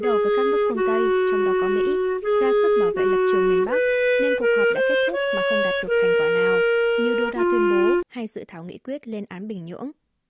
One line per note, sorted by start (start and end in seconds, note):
0.00 0.73 G#4
0.74 2.20 F#4
2.21 2.93 G#4
2.93 3.66 F#4
3.67 4.40 B4
4.40 4.74 A#4
4.74 5.11 C5
5.12 5.85 C#5
5.86 7.33 A#4
7.35 8.03 F4